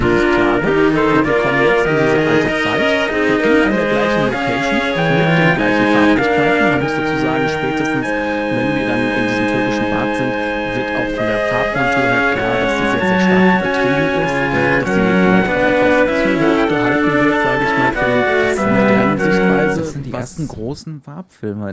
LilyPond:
<<
  \new Staff \with { instrumentName = "trumpet" } { \time 4/4 \tempo 4 = 97 ais'4. c''8 d''4 dis''4~ | dis''2. f''4 | g''4 gis''4 f''4 g''4~ | g''4 gis''2.~ |
gis''2 dis''4 f''4 | fis''4 a''4 gis''2 | fis''2 e''8 fis''16 g''16 fis''8 d''8 | a''4 fis''4 e''4 fis''4 | }
  \new Staff \with { instrumentName = "clarinet" } { \time 4/4 f'4 g'8 a'8 ais'2 | dis''4 gis'8 ais'8 c''4 cis''4~ | cis''4 c''4 ais'2~ | ais'4 c''2.~ |
c''2. cis''4~ | cis''2.~ cis''8 b'8 | ais'4 b'4. a'4.~ | a'4 d''4 b'4 ais'4 | }
  \new Staff \with { instrumentName = "cello" } { \time 4/4 d'4 dis'4 f'4 g'8 gis'8 | ais'4 dis'4 gis'2~ | gis'8 f'8 dis'4 d'4 dis'4~ | dis'1~ |
dis'2 gis'2 | cis'4 fis'2 f'4 | cis'4 d'4 e'4 d'4~ | d'8 e'8 fis'4 b4 cis'4 | }
  \new Staff \with { instrumentName = "cello" } { \time 4/4 ais4 dis4 ais4 dis4 | dis'8 cis'8 c'8 ais8 gis4 cis'4 | e4 gis4 ais4 dis4~ | dis4 gis2.~ |
gis2. cis'4 | a8 gis8 fis4 cis'4 cis4 | fis4 b4 cis'4 d'4~ | d'8 cis'8 b8 a8 g4 fis4 | }
>>